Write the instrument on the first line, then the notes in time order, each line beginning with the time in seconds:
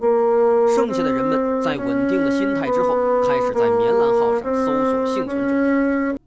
bassoon
0.00 A#3
0.87 C4
1.76 C#4
2.64 B3
3.53 A#3
4.42 C4
5.25 C#4